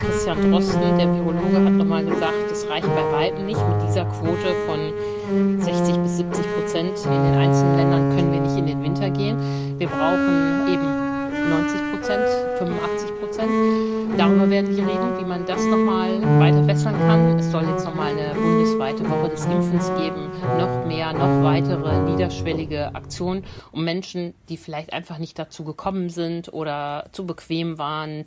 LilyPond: \new Staff \with { instrumentName = "double bass" } { \time 4/4 \tempo 4 = 85 gis8 g8 f4 g4 gis4 | dis4 gis,4 gis4. g8 | f4 gis4 cis2~ | cis2 cis'2 |
d'4 b4 gis4 a4 | g4 fis4 a4 d4 | e4 fis8 gis8 a4 dis8 f8 | fis4 b,4 cis4 fis,4 | }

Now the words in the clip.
Christian Drosten, der Virologe, hat nochmal gesagt, es reicht bei Weitem nicht mit dieser Quote von 60 bis 70 Prozent. In den einzelnen Ländern können wir nicht in den Winter gehen. Wir brauchen eben 90 Prozent, 85 Prozent. Darüber werden die reden, wie man das nochmal weiter wässern kann. Es soll jetzt nochmal eine bundesweite Woche des Impfens geben, noch mehr, noch weitere niederschwellige Aktionen, um Menschen, die vielleicht einfach nicht dazu gekommen sind oder zu bequem waren, einen